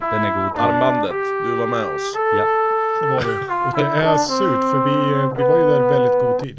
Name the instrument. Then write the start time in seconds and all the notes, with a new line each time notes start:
trombone
0.00 E4
0.55 D4
1.09 G4
2.14 A4
3.23 G4
3.49 F4
3.74 E4
4.03 D4
4.28 C4
5.36 B3